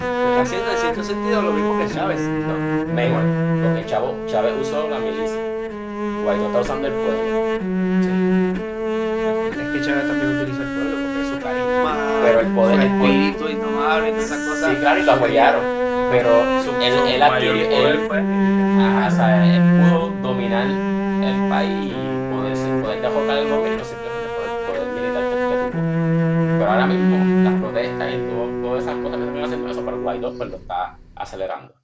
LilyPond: \new Staff \with { instrumentName = "cello" } { \time 4/4 \tempo 4 = 63 b8 ais8 gis4 dis4 e4 | a2 gis4 a4 | fis4 a4 d'4 cis'4 | b8 a8 g4 a4 d'4 |
b4 c'8 b8 a4 g4 | f4 g2 c4 | a4 ais4 b4 e4 | fis4 b,2. | }